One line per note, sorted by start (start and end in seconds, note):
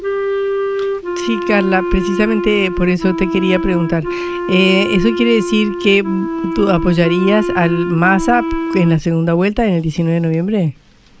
0.00 1.00 G4
1.02 2.97 F4
2.97 3.97 E4
4.02 6.00 F4
6.00 7.00 E4
7.00 7.98 F4
7.98 8.98 E4